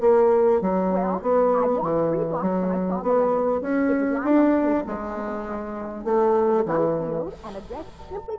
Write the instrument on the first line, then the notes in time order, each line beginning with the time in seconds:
bassoon
0.00 A#3
0.61 F#3
1.21 B3
1.81 E3
2.41 F#3
3.01 B3
3.61 C#4
4.23 D4
4.86 G#3
6.04 A3
6.65 E3